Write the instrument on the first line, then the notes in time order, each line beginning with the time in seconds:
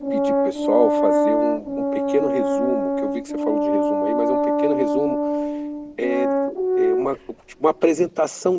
horn
0.00 C#4
0.53 D4
1.65 C#4
3.28 D4
5.98 C#4
6.55 F#4